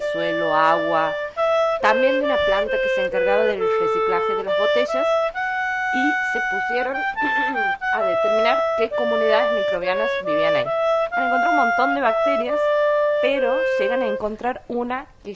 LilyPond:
\new Staff \with { instrumentName = "clarinet" } { \time 4/4 \tempo 4 = 135 d''2. e''4 | c''4 d''4 c''4 b'4 | a'2 d''4 e''4 | fis''2.~ fis''8 g''8 |
a''4 g''8 fis''8 e''2 | d''2 cis''4 d''4 | e''4 f''2 e''4 | d''2 c''2 | }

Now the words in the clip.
suelo, agua, también de una planta que se encargaba del reciclaje de las botellas y se pusieron a determinar qué comunidades microbianas vivían ahí. Han encontrado un montón de bacterias, pero llegan a encontrar una que